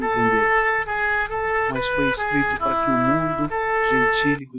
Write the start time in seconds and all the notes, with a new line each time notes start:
0.00 A4
0.86 G#4
1.29 A4
1.74 B4
2.17 G#4
2.59 E4
3.50 A4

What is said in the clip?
entender, mas foi escrito para que o mundo gentílico